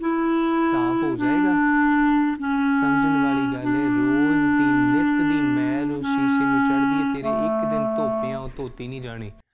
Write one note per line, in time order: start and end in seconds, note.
0.00 1.17 E4
1.17 2.37 D4
2.38 3.58 C#4
3.62 5.99 D4
5.99 7.19 C#4
7.21 8.41 A3